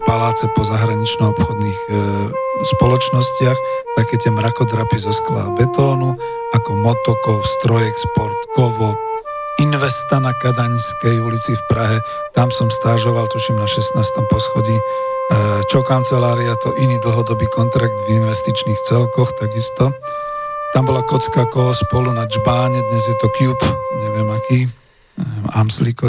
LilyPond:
\new Staff \with { instrumentName = "saxophone" } { \time 4/4 \tempo 4 = 78 a'4 ais'2 c''4~ | c''4 ais'4. a'8 f'4 | ais'4 c''4 ais'4 a'4 | d''1 |
c''1~ | c''1~ | c''2 d''4 a'4 | d''4 c''2. | }